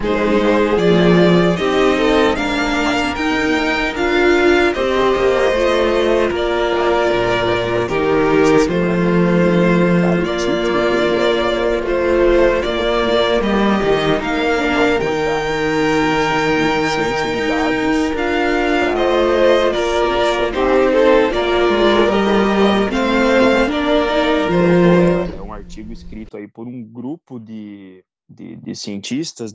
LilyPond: <<
  \new Staff \with { instrumentName = "violin" } { \time 4/4 \tempo 4 = 76 c''4 d''4 dis''4 f''4 | g''4 f''4 dis''2 | d''2 ais'4 c''4~ | c''4 d''2 c''4 |
d''4 dis''4 f''4 g''4~ | g''2. f''4 | dis''4 d''4 c''4 d''4 | dis''4 f''4 d''4 c''4 | }
  \new Staff \with { instrumentName = "violin" } { \time 4/4 gis'2 g'8 a'8 ais'4~ | ais'2 c''2 | ais'2 g'4 f'4~ | f'1~ |
f'4 g'4 ais'2~ | ais'1 | c''4 ais'4 g'8 a'8 ais'4~ | ais'4 c''4 ais'2 | }
  \new Staff \with { instrumentName = "viola" } { \time 4/4 dis'4 f'4 dis'4 d'4 | dis'4 f'4 g'4 f'4~ | f'2 dis'4 a4~ | a4 ais2 f4 |
ais4. dis'4 d'8 dis'4~ | dis'2. f'4~ | f'2 dis'4 f'4 | g'4 c'4 d'8 dis'8 f'4 | }
  \new Staff \with { instrumentName = "cello" } { \time 4/4 gis4 f4 c'4 ais4 | dis'4 d'4 c'8 ais8 a4 | ais4 ais,4 dis4 f4~ | f4 ais2 a4 |
ais4 g8 dis8 ais4 dis4~ | dis2 dis'4 d'4 | a4 ais4 c'4 ais8 gis8 | g4 a4 ais4 f4 | }
>>